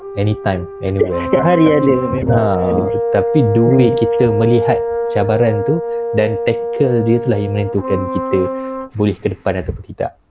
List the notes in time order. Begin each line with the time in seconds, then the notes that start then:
0.00 G4
1.10 C4
2.21 A#3
7.79 C4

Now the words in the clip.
anytime, anywhere. setiap hari ada memang. ada. Ha, tapi the way kita melihat cabaran tu dan tackle dia tu lah yang menentukan kita boleh ke depan ataupun tidak.